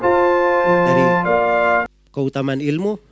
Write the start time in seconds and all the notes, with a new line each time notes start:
0.00 F4 C5 A5
0.64 F3
1.23 A#3 D5 F5